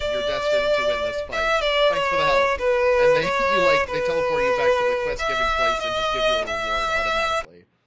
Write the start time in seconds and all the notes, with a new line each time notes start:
0.00 D5
1.32 E5
1.61 D5
1.93 C#5
2.58 B4
3.22 C#5
3.87 B4
5.18 E5
5.79 D#5
6.46 E5